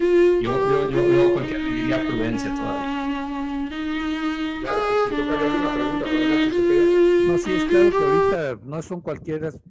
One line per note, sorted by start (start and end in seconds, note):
0.00 0.44 F4
0.45 0.92 G4
0.93 1.40 F4
1.42 2.31 D#4
2.31 3.71 C#4
3.71 4.64 D#4
4.67 5.10 G#4
5.10 6.03 D4
6.05 6.50 D#4
6.50 7.43 F4
7.45 7.68 D#4
7.68 7.91 F4
7.91 8.36 G4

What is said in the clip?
yo, yo, yo, yo a cualquiera le diría prudencia todavía. Claro que sí. Toca alguna pregunta para Nacho Cepeda. No, sí, es claro que ahorita no son cualquiera